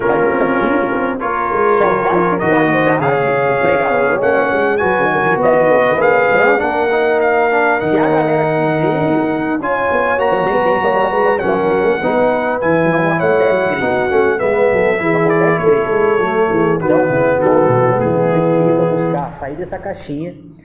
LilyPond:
<<
  \new Staff \with { instrumentName = "trumpet" } { \time 4/4 \tempo 4 = 100 ais'2 cis''2 | dis''4 f''2 fis''4 | gis''4 dis''4 f''4 fis''4 | f''4 fis''2. |
gis''4 ais''2 fis''4~ | fis''4 gis''4 fis''2 | e''4. d''8 cis''2 | b'4 a'4 gis'2 | }
  \new Staff \with { instrumentName = "horn" } { \time 4/4 f'2 ais'2~ | ais'8 c''8 cis''2. | b'8 ais'8 b'2 ais'4~ | ais'1 |
cis''4. b'8 cis''8 b'8 ais'4 | b'2 cis''4 fis'4 | b'8 a'8 gis'4 a'4. gis'8 | fis'8 e'8 fis'4 e'2 | }
  \new Staff \with { instrumentName = "trombone" } { \time 4/4 cis'2 f'2 | fis'4 gis'2 cis'4 | fis'2 gis'4 d'8 dis'8~ | dis'8 d'8 dis'2. |
f'4 fis'2 cis'4 | dis'4 e'2 dis'8 cis'8 | b4 e'2 a4 | b1 | }
  \new Staff \with { instrumentName = "tuba" } { \time 4/4 ais8 c'8 cis'8 c'8 ais8 gis8 fis8 f8 | dis4 cis4 cis'8 b8 ais8 gis8 | fis4 b4 ais8 gis8 ais4~ | ais4 dis2 dis'4 |
cis'8 b8 ais8 b8 ais8 gis8 fis4 | b4 e4 a8 fis8 b8 a8 | gis8 fis8 e4 a8 gis8 fis8 e8 | dis8 cis8 dis8 b,8 e2 | }
>>